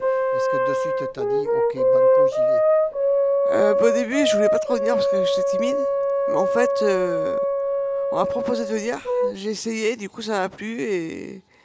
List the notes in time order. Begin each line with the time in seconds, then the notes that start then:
0.00 C5
1.17 G#4
1.45 A#4
1.76 C5
2.31 D#5
2.92 C#5
4.11 D#5
4.65 C#5
9.04 B4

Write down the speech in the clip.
Est-ce que de suite, t'as dit, OK, Banco, j'y vais? Euh, bah, au début, je voulais pas trop venir parce que j'étais timide. Mais en fait, on m'a proposé de venir. J'ai essayé, du coup, ça m'a plu et